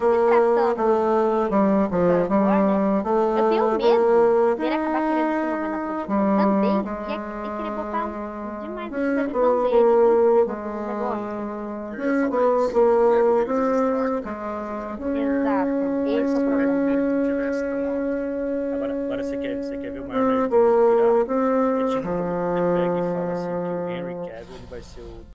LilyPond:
\new Staff \with { instrumentName = "bassoon" } { \time 4/4 \tempo 4 = 79 ais4 a4 g8 f8 g4 | a4 ais4 dis'2 | g4 gis2~ gis8. cis'16~ | cis'16 b8 ais4 gis2 cis'16~ |
cis'16 b8 ais4 c'4 gis4 cis'16~ | cis'1~ | cis'2~ cis'8 c'8 ais4 | c'4 f2. | }